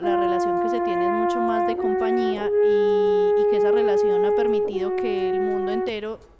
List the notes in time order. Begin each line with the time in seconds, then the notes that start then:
0.02 F4
1.77 F#4
2.39 G#4
4.72 F#4